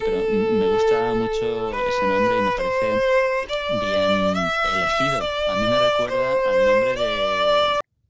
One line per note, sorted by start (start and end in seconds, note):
0.00 1.72 A4
1.72 2.58 B4
2.58 3.45 C5
3.48 4.34 D5
4.34 5.20 E5
5.20 6.07 D5
6.09 6.96 C5
6.96 7.81 D5